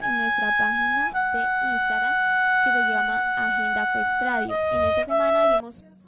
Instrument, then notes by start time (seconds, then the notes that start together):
clarinet
0.00 G#5
1.12 F#5
4.48 D#5
5.08 E5